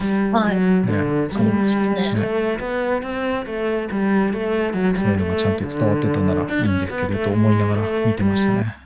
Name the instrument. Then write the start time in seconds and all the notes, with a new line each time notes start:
cello
0.00 G3
0.46 F#3
0.87 D3
1.31 G3
2.16 A3
2.59 B3
3.02 C4
3.45 A3
3.91 G3
4.33 A3
4.73 F#3
4.96 G3
5.18 A3
5.62 D3
6.48 D4
6.66 C#4
6.89 B3
7.13 A3
7.32 G#3
7.75 A3
8.21 G3